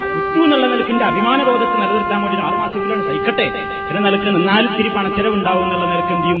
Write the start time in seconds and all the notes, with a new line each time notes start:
0.00 G4
0.90 F4
2.73 G4
5.44 F4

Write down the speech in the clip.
കുറ്റു എന്നുള്ള നിലക്കിന്റെ അഭിമാനബോധത്തെ നിലനിർത്താൻ വേണ്ടി ആറ് മാസത്തിലാണ് സഹിക്കട്ടെ. എന്ന നിലയ്ക്ക് നിന്നാൽ ഇത്തിരി പണച്ചെലവ് ഉണ്ടാവും എന്നുള്ള നിലയ്ക്ക് എന്ത് ചെയ്യും?